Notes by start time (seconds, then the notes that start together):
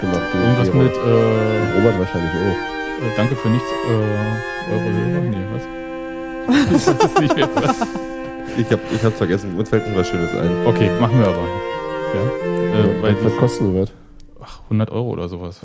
0.00 B3 D4 D5 G5
0.67 C4 G4 C5 D#5
1.34 D4 F4 F5
1.69 A#4
2.00 D#4 G5
2.33 F4
2.67 G4
2.98 C5 G#5
3.32 E4 C#5 A#5
3.97 F4 C5 G#5
4.65 F3 F4
5.32 C4 E4 G5
9.73 A3 F4 F5
10.41 F3 A4 D#5
11.04 A#3 A#4 D5
11.42 C5
11.73 D#3 G4
12.38 F3 F4 A4
12.75 D#4
13.02 A#2 D4 F4 A#4